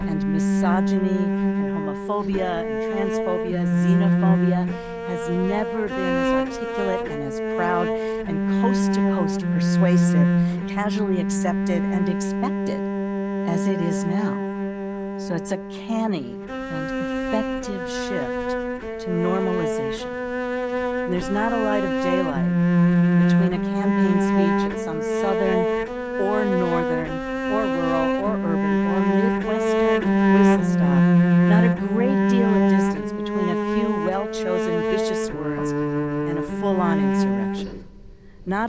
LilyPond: \new Staff \with { instrumentName = "cello" } { \time 4/4 \tempo 4 = 51 g2 a4 f4 | ais4 c'8 ais8 a4 g4 | f4 g2.~ | g2 c'4 b4 |
a4 b4 c'4 f4 | g4 a4 b4 c'4 | g4 a8 g8 f4 g4 | gis4 a4 d4 g4 | }